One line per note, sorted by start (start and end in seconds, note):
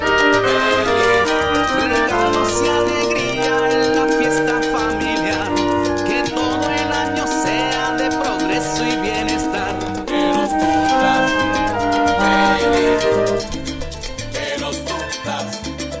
0.00 0.20 D#4
0.00 0.62 G4
0.00 0.41 A#4
0.00 0.83 D#5
0.20 0.41 D4
0.43 0.85 C4
0.43 0.85 C5
0.62 1.04 G#4
0.83 1.24 A#3
0.83 1.28 D5
0.83 1.25 F5
1.04 1.67 A#4
1.24 1.45 D#4
1.24 1.89 D#5
1.24 2.09 G5
1.49 1.67 D4
1.67 1.88 C4
1.67 2.07 D#4
1.88 2.09 A#3
1.88 2.10 D5
2.07 2.52 A3
2.07 3.33 F4
2.07 2.50 C5
2.07 2.30 F5
2.32 2.51 D#5
2.50 2.94 A#3
2.50 10.89 A#4
2.50 3.35 D5
2.94 3.32 A#2
3.32 5.00 D#3
3.32 5.46 D#4
3.32 5.44 G5
5.04 5.46 D#4
5.44 6.29 D4
5.44 6.30 F4
5.44 5.85 A#5
5.87 6.29 G#5
6.29 10.07 D#4
6.29 10.06 D#4
6.29 10.07 F#5
10.06 10.49 D4
10.06 10.48 F4
10.06 10.45 G#5
10.45 10.89 D#4
10.45 11.76 D#4
10.45 11.29 G5
10.89 11.31 C4
10.89 11.72 C5
11.33 12.15 G#3
11.33 11.75 G#5
11.72 12.14 D4
11.72 13.39 A#4
11.72 12.17 F5
12.14 12.57 G3
12.14 12.56 D#4
12.14 12.59 G5
12.57 12.99 A#3
12.57 13.00 D4
12.57 12.79 F5
12.79 13.42 D#5
13.00 13.43 D#3
13.00 13.42 G4